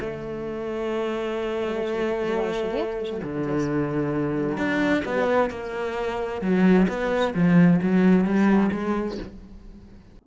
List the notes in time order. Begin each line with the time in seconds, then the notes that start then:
0.00 A3
3.23 D3
4.57 D4
5.05 B3
5.50 A#3
6.41 F#3
6.88 B3
7.34 F3
7.82 F#3
8.24 G3
8.71 G#3